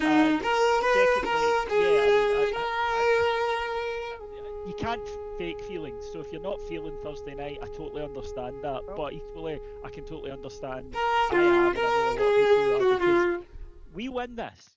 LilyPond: \new Staff \with { instrumentName = "violin" } { \time 4/4 \tempo 4 = 143 dis'4 ais'4 b'4 ais'4 | gis'2 ais'2~ | ais'2 gis'2~ | gis'1~ |
gis'1~ | gis'1~ | gis'2 ais'4 f'4 | ais'4 gis'4. fis'8 f'4 | }